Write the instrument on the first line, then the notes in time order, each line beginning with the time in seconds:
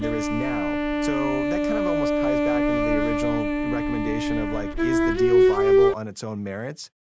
viola
0.00 D4
4.78 E4
5.15 F#4
5.54 G4